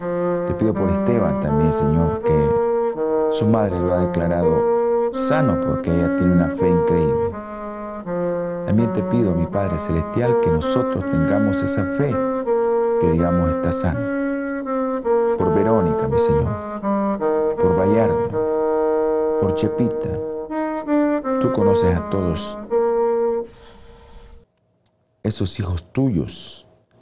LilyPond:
\new Staff \with { instrumentName = "bassoon" } { \time 4/4 \tempo 4 = 82 f4 g4 a4 ais4 | dis4 f4 ais4 c'4 | cis'4 ais4 gis4 f4 | fis4 gis4 ais8 c'8 cis'4~ |
cis'8 c'8 ais4 c'4 cis'4 | c'8 ais8 a4 ais8 gis8 g8 dis8 | ais4 dis2. | dis'8 d'8 c'8 ais8 gis4 ais4 | }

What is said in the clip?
Te pido por Esteban también, Señor, que su madre lo ha declarado sano porque ella tiene una fe increíble. También te pido, mi Padre Celestial, que nosotros tengamos esa fe, que digamos está sano. Por Verónica, mi Señor, por Bayardo, por Chepita. Tú conoces a todos esos hijos tuyos